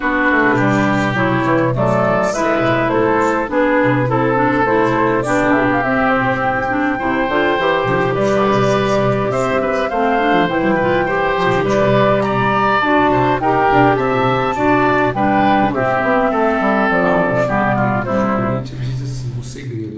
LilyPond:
<<
  \new Staff \with { instrumentName = "flute" } { \time 4/4 \tempo 4 = 103 b'2 cis''4 d''4 | e''4 c''4 b'4 a'4 | c''4 d''8 e''16 f''16 e''8 c''8 g''4~ | g''2 d''2 |
e''4 f''4 g''2 | d''4 ais''4 a''4 g''4 | a''2 g''4 e''4~ | e''4 d''2 c''4 | }
  \new Staff \with { instrumentName = "oboe" } { \time 4/4 fis'4 g'2 a'4 | b'4 a'4 gis'4 a'4~ | a'4 g'2. | c''2 b'2 |
c''8 b'8 c''4. b'8 c''4 | b'4 d''4. c''8 ais'4 | e''4 d''4 b'4 g'4 | a'2 g'8 f'8 e'4 | }
  \new Staff \with { instrumentName = "clarinet" } { \time 4/4 d'2 e'4 a4 | e'2 d'4 e'8 d'8 | e'4 d'4 c'4. d'8 | e'8 f'8 g'2.~ |
g'4 c'8 d'8 e'8 f'8 g'4~ | g'2 fis'4 g'4~ | g'4 fis'4 d'4 c'4~ | c'2 b4 g4 | }
  \new Staff \with { instrumentName = "bassoon" } { \time 4/4 b8 a8 g4 fis8 e8 fis4 | gis4 a4 b4 c'4 | a4 b4 c'2 | c8 d8 e8 f8 g2 |
c'4 a4 e4. f8 | g2 d'4 dis'8 d'8 | c'4 d'4 g4 c'8 b8 | a8 g8 f4 g4 c4 | }
>>